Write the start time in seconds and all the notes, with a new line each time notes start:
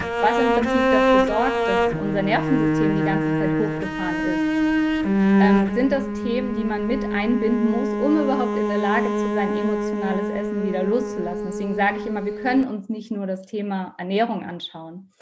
0.00 A#3
0.64 C4
1.27 A#3
1.92 D#3
3.82 D#4
5.04 G3
5.68 G#3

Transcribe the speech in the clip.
was im Prinzip dafür sorgt, dass unser Nervensystem die ganze Zeit hochgefahren ist. Ähm, sind das Themen, die man mit einbinden muss, um überhaupt in der Lage zu sein, emotionales Essen wieder loszulassen. Deswegen sage ich immer, wir können uns nicht nur das Thema Ernährung anschauen.